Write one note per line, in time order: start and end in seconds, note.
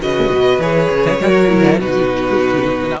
0.00 0.32 C#3
0.00 0.59 F#4
0.00 1.22 B4
0.00 0.61 D#5
0.32 0.58 B2
0.58 0.87 E3
0.58 1.19 G#4
0.58 1.79 C#5
0.90 1.19 C#3
1.19 1.78 F#3
1.19 1.48 F#4
1.19 1.80 A#4
1.48 1.77 E4
1.78 2.97 B2
1.78 2.97 D#4
1.78 2.97 F#4
1.78 2.97 B4